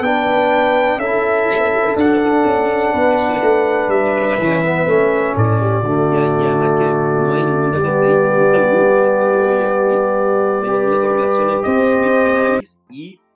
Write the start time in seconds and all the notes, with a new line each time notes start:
0.00 B3 D4 B4 G5
0.97 C#4 E4 A4 E5
1.95 D4 F#5
2.45 C#4
2.93 B3 B4
3.41 A3
3.88 G3 E5
4.38 E3 C#4
4.64 B3
4.86 A3 C#4
5.36 A2 A4 D5
5.60 G4
5.81 D3 A3 F#4
7.74 G3 B3 G4
10.66 G4 B4
11.62 C4 C5 D#5